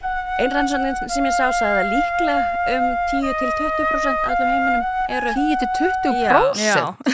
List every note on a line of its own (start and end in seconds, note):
0.01 1.08 F#5
1.08 3.21 F5
3.21 4.28 D#5
4.28 4.80 F5
4.80 5.07 F#5
5.08 5.34 G#5
5.34 6.41 F#5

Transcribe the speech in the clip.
einrannsóknin sem ég sá sagði að líklega um 10-20% af öllum heiminum eru 10-20%? Já.